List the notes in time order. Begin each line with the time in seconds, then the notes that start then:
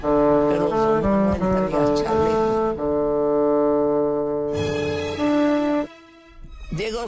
0.02 D3
0.70 A3
1.01 G3
1.39 F#3
1.70 D3
2.05 A3
2.76 D3
5.16 D4